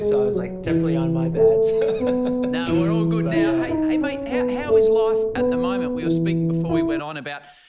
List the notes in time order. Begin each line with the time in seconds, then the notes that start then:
0.00 G#3
0.32 F#3
0.66 E3
1.35 A3
1.99 B3
2.68 E3
3.32 E4
3.69 D#4
4.00 C#4
4.31 B3
4.67 A3
5.35 B3
6.02 E3
6.69 E4